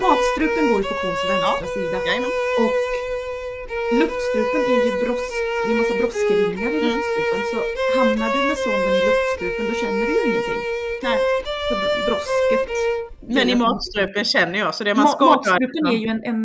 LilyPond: \new Staff \with { instrumentName = "violin" } { \time 4/4 \tempo 4 = 147 b'4 ais'4 cis''2 | b'1~ | b'4 ais'4 b'2~ | b'4 ais'2 gis'4 |
ais'2. c''4 | cis''4 c''2 ais'4~ | ais'2. c''4 | d''2 c''4 ais'4 | }